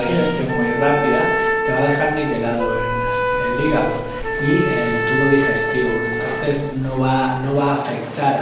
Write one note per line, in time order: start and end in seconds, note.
0.00 0.42 A#4
0.47 2.58 A4
2.58 4.23 B4
4.23 6.76 A4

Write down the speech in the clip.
digestión muy rápida, te va a dejar nivelado el, el hígado y el tubo digestivo. Entonces no va, no va a afectar